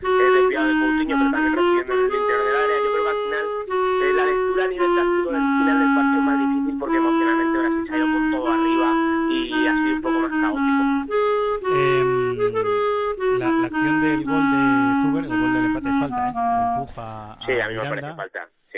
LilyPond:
\new Staff \with { instrumentName = "clarinet" } { \time 4/4 \tempo 4 = 114 fis'4 dis'4 cis'8 dis'8 f'8 fis'8 | gis'2. fis'4~ | fis'4 f'4 cis'2~ | cis'4 e'2 dis'4 |
e'2 dis'4 e'8 dis'8 | cis'4 gis'4 fis'4. gis'16 a'16 | gis'4 fis'8 e'8 dis'4 cis'4~ | cis'4 dis'4 cis'8 b8 ais4 | }